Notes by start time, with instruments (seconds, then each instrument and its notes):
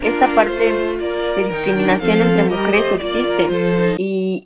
0.00 cello A#3, viola D4, violin F4 A#4
0.46 cello A3, viola F4, violin C5
0.99 cello A#3, violin A#4 D5
1.51 cello D#3, viola D#4, violin G5
1.76 viola D4
1.98 cello F3, viola C4, violin A4 F5
2.48 cello G3, viola G4, violin A#4 D#5
2.73 cello A3, violin C5
2.97 cello A#3, viola F4, violin D5
3.26 violin A#4
3.47 cello F3, violin A4 C5
3.78 viola D#4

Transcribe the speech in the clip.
esta parte de discriminación entre mujeres existe y,